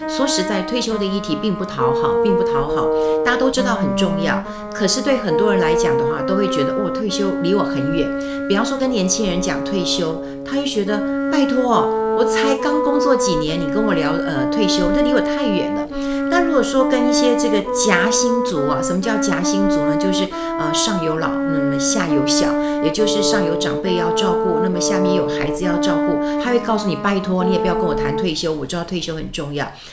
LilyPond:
\new Staff \with { instrumentName = "bassoon" } { \time 4/4 \tempo 4 = 68 dis'4 gis4 ais4 dis4 | g4 gis4 ais4 c'4 | cis'2 cis2~ | cis16 cis'4 a4 b4 cis'8.~ |
cis'16 d'4.~ d'16 cis'4 d'4 | b4 c'8 cis'8 d'4 e'4 | cis'4 d'4 d4 a4 | d4 d'4 gis4 a4 | }